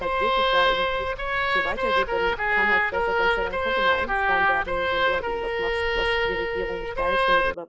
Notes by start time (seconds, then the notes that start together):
0.00 C5
1.17 C#5
1.76 C5
2.07 A#4
2.37 G#4
2.92 A#4
3.52 C5
4.07 G4
4.66 C5
5.22 A#4
6.96 C5